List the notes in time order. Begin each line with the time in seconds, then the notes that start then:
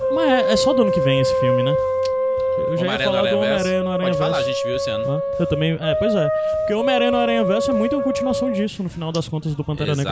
0.00 C5
2.91 C#5
5.80 D#5
6.77 C#5